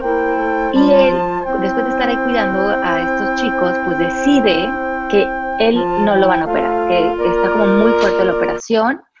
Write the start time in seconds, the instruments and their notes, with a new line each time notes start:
0.00 bassoon A#3, clarinet E4, oboe C5, flute G5
0.36 bassoon A3
0.72 bassoon G3, clarinet F4, flute A5
1.08 bassoon F3
1.44 bassoon C4, clarinet E4, flute G5
5.72 bassoon F3, clarinet F4, flute A5
6.08 clarinet E4, flute G5
6.43 bassoon A3, clarinet F4, flute F5
7.17 bassoon A#3, oboe A#4, flute D5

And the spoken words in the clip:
Y él, después de estar ahí cuidando a estos chicos, pues decide que él no lo van a operar, que está como muy fuerte la operación